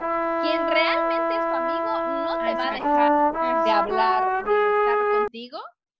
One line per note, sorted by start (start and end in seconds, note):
0.00 2.78 E4
2.83 3.33 D4
3.33 3.89 E4
3.89 4.44 F#4
4.46 5.28 G#4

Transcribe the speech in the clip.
quien realmente es tu amigo no te va a dejar de hablar ni de estar contigo